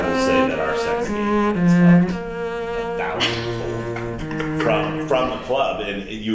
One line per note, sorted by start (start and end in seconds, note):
0.00 0.51 C4
0.51 1.03 A#3
1.08 1.55 G#3
1.55 2.07 F3
2.11 3.14 A#3
3.14 4.18 A#2
4.18 5.23 D#3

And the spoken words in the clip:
will say that our sex game has upped a thousandfold from from the club, and you